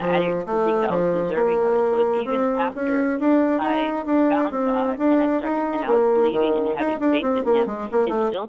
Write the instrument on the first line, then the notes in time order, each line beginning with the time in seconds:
bassoon
0.00 F3
0.46 A3
0.88 F3
1.34 A#3
2.24 C4
2.75 C#4
3.19 D4
3.61 D#4
4.05 D4
4.51 C4
4.98 D4
5.43 D#4
5.86 A#3
6.31 D#3
6.78 D#4
6.99 D4
7.21 C4
7.44 A#3
7.66 G#3
7.91 A#3
8.08 A3